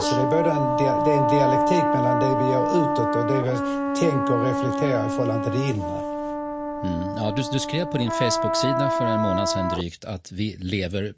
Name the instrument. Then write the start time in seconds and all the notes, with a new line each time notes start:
trombone
0.00 D4
3.47 C#4
5.75 D4
8.05 E4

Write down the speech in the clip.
Så det är både en, det är en dialektik mellan det vi gör utåt och det vi tänker och reflekterar i förhållande till det inre. Mm. Ja, du, du, skrev på din Facebook-sida för en månad sedan drygt att vi lever